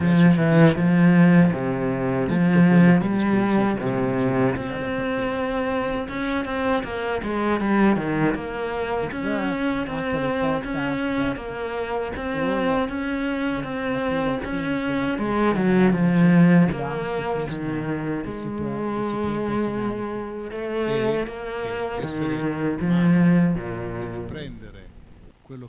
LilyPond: \new Staff \with { instrumentName = "cello" } { \time 4/4 \tempo 4 = 79 f8 e8 f4 c4 f4 | g4 c4 c'2 | cis'8 c'8 ais8 gis8 g8 dis8 ais4 | cis'4 c'4 cis'4 ais4 |
c'4 cis'4 c'4 cis'4 | gis8 fis8 f4 ais4 dis4 | gis2. a4 | ais4 dis4 f4 ais,4 | }